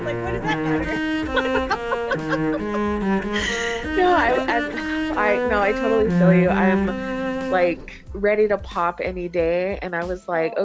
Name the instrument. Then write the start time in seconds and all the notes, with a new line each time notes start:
cello
0.00 A#2
0.41 D#3
0.83 D#4
1.26 C4
1.70 A#3
2.15 D#3
2.58 G#3
3.01 G3
3.23 G#3
3.45 A#3
3.83 D#4
4.08 D4
4.30 C4
4.49 D4
4.73 D#4
5.14 B3
5.62 C4
6.06 F3
6.47 G3
6.88 C4